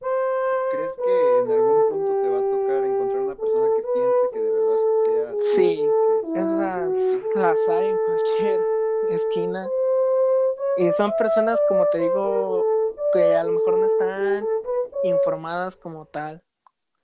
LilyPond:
\new Staff \with { instrumentName = "horn" } { \time 4/4 \tempo 4 = 125 c''2 b'4 a'4 | g'2. a'4 | b'4 a'2 gis'4 | a'4 e'4 fis'4 a'4~ |
a'1 | c''2 cis''8 d''8 e''4 | d''4 c''8 ais'8 a'4 d''4 | a'4. g'8 a'8 b'8 cis''4 | }